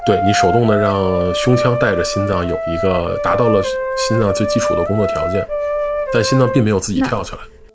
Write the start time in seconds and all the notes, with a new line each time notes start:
0.00 F5
0.61 E5
0.92 D5
2.41 E5
3.04 D5
3.63 C5
4.25 D5
4.85 E5
5.47 D5
6.06 C5